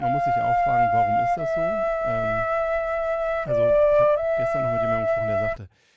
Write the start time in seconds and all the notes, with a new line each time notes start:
0.00 F5
1.37 E5
3.47 D5
4.16 E5